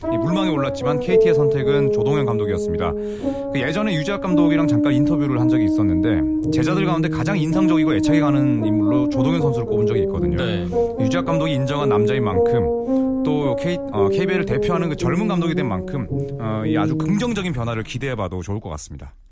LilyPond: \new Staff \with { instrumentName = "tuba" } { \time 4/4 \tempo 4 = 112 e'8 dis'8 cis'8 b8 a4 gis4~ | gis2 cis'2 | d'2 dis'2 | dis2 dis'4 d'4 |
dis'8 d'8 c'8 ais8 gis8 g8 f4 | ais8 c'8 cis'4 gis4 ais4 | c'4 cis'4 g4 gis8 fis8 | f4 fis4 cis4 dis4 | }